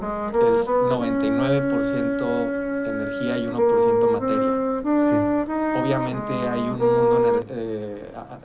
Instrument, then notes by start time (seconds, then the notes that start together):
bassoon
0.00 G#3
0.32 A#3
0.65 B3
0.99 C#4
3.56 A#3
4.18 C4
4.83 D4
5.47 D#4
6.11 G#3
6.78 A#3